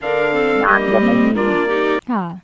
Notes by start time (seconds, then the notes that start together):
0.01 D3 D4 A#4 F5
0.31 C4 A4
0.66 G3 A#3 G4 D#5
0.99 C4
1.33 A#3 D4 F4 D5
1.67 D#4 G4